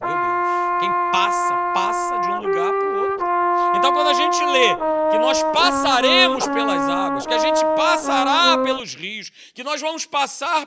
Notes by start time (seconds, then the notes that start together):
0.02 F4
2.43 G4
3.19 F4
4.79 D#4
5.61 C#4
5.98 C4
6.44 C#4
7.24 D#4
8.02 C#4
8.40 C4